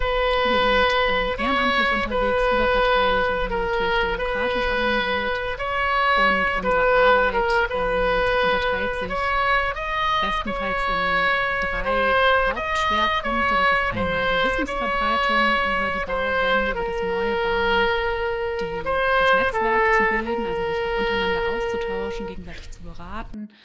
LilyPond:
\new Staff \with { instrumentName = "oboe" } { \time 4/4 \tempo 4 = 86 b'2 cis''4 b'4~ | b'4 ais'4 b'2 | cis''4. b'4 ais'8 b'4~ | b'4 cis''4 dis''4 cis''4~ |
cis''4 c''4 dis''4 cis''4 | c''4 cis''2 c''4 | ais'2. c''4 | a'4 ais'2. | }